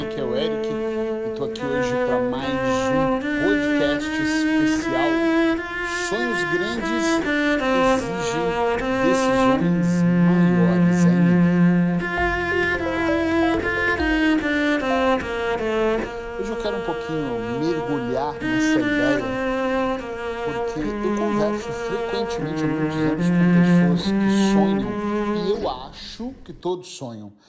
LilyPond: \new Staff \with { instrumentName = "cello" } { \time 4/4 \tempo 4 = 75 a2 b4 c'4 | d'4 dis'4 e'4 f'4~ | f'8 e'8 d'8 c'8 ais4 c'4 | f2. f'4 |
e'4 f'8 dis'8 d'8 c'8 ais8 a8 | ais2. dis'8 d'8 | c'4 ais4 gis4 ais4 | dis4 f4 g4 gis4 | }